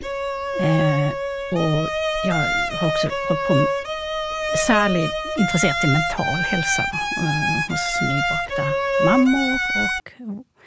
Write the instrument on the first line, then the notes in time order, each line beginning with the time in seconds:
violin
0.02 C#5
1.55 D#5
2.31 F5
2.69 D#5
3.09 C#5
3.85 D#5
5.37 F5
6.17 G5
6.92 G#5
7.69 F5
8.49 C#5
9.25 F#5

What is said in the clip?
Eh, og jeg har også holdt på med Særlig interessert i mental helse da, eh, hos nybakte mammaer, og